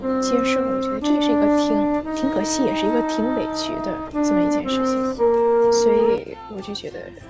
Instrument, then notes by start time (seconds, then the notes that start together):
bassoon
0.00 C4
1.00 D4
2.04 D#4
4.12 D4
4.63 C4
5.17 A#3